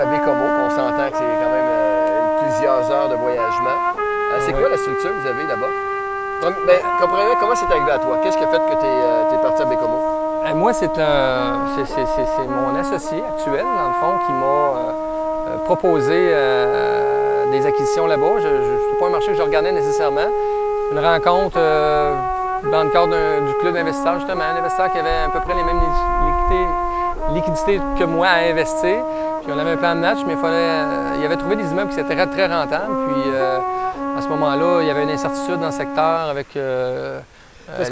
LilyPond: \new Staff \with { instrumentName = "trombone" } { \time 4/4 \tempo 4 = 53 d'4 dis'2 f'8 gis'8 | g'2 f'4 dis'4~ | dis'2 cis'8 dis'8 cis'8 dis'8 | f'4 dis'4 gis'2~ |
gis'2. fis'4 | gis'4 cis'8 fis'4 f'4. | dis'8 cis'8 dis'4 cis'2~ | cis'4 c'8 fis'8 cis'2 | }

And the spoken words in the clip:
à Bécomo, qu'on s'entend que c'est quand même euh, plusieurs heures de voyagement? C'est Ah ouais. quoi la structure que vous avez là-bas? Premi- Ben, comprenez comment c'est arrivé à toi? Qu'est-ce qui a fait que tu es, parti à Bécomo? Euh, Moi, c'est un, c'est- mon associé actuel, dans le fond, qui m'a euh, euh, proposé euh, des acquisitions là-bas. Je n'est pas un marché que je regardais nécessairement. Une rencontre euh, dans le cadre du club d'investisseurs, justement, un investisseur qui avait à peu près les mêmes li- liquidités, liquidités que moi à investir. Puis on avait un plan de match, mais il fallait, euh, il avait trouvé des immeubles qui étaient très, très rentables. Puis à ce moment-là, il y avait une incertitude dans le secteur avec euh,